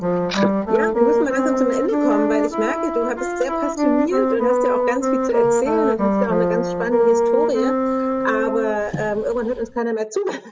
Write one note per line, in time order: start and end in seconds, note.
0.00 0.31 F3
0.34 0.65 G3
0.65 0.93 A3
0.93 1.24 A#3
1.28 1.90 C4
1.90 2.50 D4
2.50 3.13 E4
3.16 3.47 F4
3.47 3.76 E4
3.76 4.07 D4
4.11 4.37 C4
4.37 5.00 B3
5.00 5.31 C4
5.32 5.63 A#3
5.64 5.95 A3
5.97 6.27 G3
6.27 6.89 F3
6.89 7.52 A#3
7.52 8.77 C4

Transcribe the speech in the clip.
Ja, wir müssen mal langsam zum Ende kommen, weil ich merke, du bist sehr passioniert und hast ja auch ganz viel zu erzählen und hast ja auch eine ganz spannende Historie. Aber ähm, irgendwann hört uns keiner mehr zu,